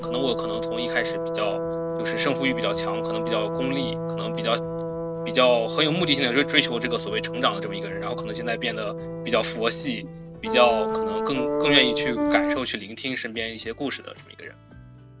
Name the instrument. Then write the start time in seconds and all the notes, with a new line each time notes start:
bassoon
0.00 E3
10.43 A3
11.32 D3
12.14 D4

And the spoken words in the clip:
可能我可能从一开始比较就是胜负欲比较强，可能比较功利，可能比较比较很有目的性的追追求这个所谓成长的这么一个人，然后可能现在变得比较佛系。比较可能更更愿意去感受、去聆听身边一些故事的这么一个人。